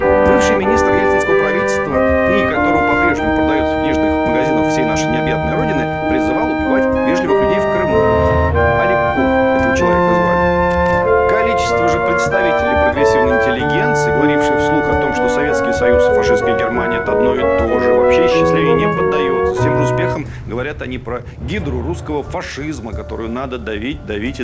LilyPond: <<
  \new Staff \with { instrumentName = "trumpet" } { \time 4/4 \tempo 4 = 95 g'4 d''2 dis''4 | f''4 g''2.~ | g''2. gis''8 ais''8~ | ais''4. g''2 a''8~ |
a''4. f''2 g''8~ | g''8 a''8 g''8 fis''2~ fis''8~ | fis''2.~ fis''8 e''8 | dis''8 e''8 cis''2 b'4 | }
  \new Staff \with { instrumentName = "horn" } { \time 4/4 d'4 g'4 b'4 c''4 | ais'1~ | ais'2~ ais'8 c''4 dis''8~ | dis''4. d''4 c''4.~ |
c''2~ c''8 d''8 cis''8 d''8~ | d''8 cis''4 a'2~ a'8 | b'8 cis''8 d''8 b'8 cis''8 ais'8 b'8 cis''8 | fis'4 gis'4 fis'2 | }
  \new Staff \with { instrumentName = "trombone" } { \time 4/4 b4 d'4 g'2 | f'4 dis'2.~ | dis'2.~ dis'8 g'8~ | g'8 c'4 f'4 e'4 f'8~ |
f'2.~ f'8 e'8 | d'8 e'4 d'2~ d'8~ | d'8 cis'8 b4 fis'8 e'8 dis'8 cis'8 | b4. ais16 gis16 ais4 dis'4 | }
  \new Staff \with { instrumentName = "tuba" } { \time 4/4 g4 b4 g4 c'4 | d'4 dis'2 dis4~ | dis4. dis'4 c'4 g8~ | g8 a4 ais4 c'4 f8~ |
f4. a4 ais4.~ | ais8 a4 d4 d'4 cis'8 | b8 ais8 b8 gis8 ais8 fis8 gis8 ais8 | b4 e4 fis4 b,4 | }
>>